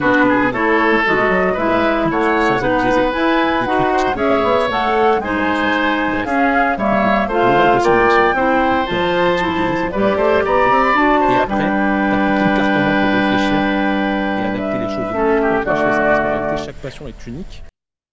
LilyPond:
<<
  \new Staff \with { instrumentName = "flute" } { \time 4/4 \tempo 4 = 115 b'4 cis''4 dis''4 e''4 | fis''2 gis''4 fis''4 | e''4 fis''4 gis''2 | f''4 e''4 f''4 g''4~ |
g''4 a''2 d''4 | ais''8. b''16 a''4 g''2~ | g''1 | e''2 d''2 | }
  \new Staff \with { instrumentName = "oboe" } { \time 4/4 fis'8 gis'8 a'2 b'4 | cis''4 b'2~ b'8 c''8 | cis''2 c''2 | gis'4 cis''4 c''4 d''4 |
c''2. b'8 c''8 | d''4. c''8 b'2~ | b'1~ | b'4 a'8 g'8 fis'2 | }
  \new Staff \with { instrumentName = "clarinet" } { \time 4/4 d'4 e'4 fis'4 e'4~ | e'4 dis'4 e'4 fis'4 | gis'4 a'4 dis'2 | cis'4 ais4 f'2 |
e'4 f'4 e'4 g'4~ | g'4 fis'4 d'2~ | d'1~ | d'4 cis'4 a2 | }
  \new Staff \with { instrumentName = "bassoon" } { \time 4/4 b4 a4 gis8 fis8 gis4 | a4 b4 e'4 dis'4 | cis'8 b8 a4 gis2 | cis'4 g4 a4 ais4 |
c'4 f2 g8 a8 | b8 c'8 d'4 g2~ | g1~ | g4 a4 d2 | }
>>